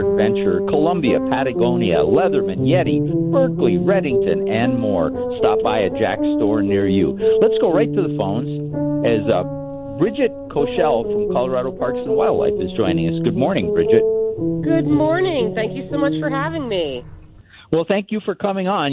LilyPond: \new Staff \with { instrumentName = "tuba" } { \time 4/4 \tempo 4 = 117 g2 c'4 f8. a16 | g4 c8 d8 e4 f4 | g4 c'4 b8 a8 b8 cis'8 | d'4 g4 a4 d4~ |
d4 d'4 cis'2~ | cis'8 b8 ais8 gis8 fis4 b8 a8 | gis8 fis8 e4 fis8 gis8 a4 | e8 d8 cis4 fis4 dis4 | }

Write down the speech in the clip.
adventure. Columbia, Patagonia, Leatherman, Yeti, Berkley, Redington, and more. Stop by a Jack's store near you. Let's go right to the phones as uh, Bridget Kochel from Colorado Parks and Wildlife is joining us. Good morning, Bridget. Good morning. Thank you so much for having me. Well, thank you for coming on.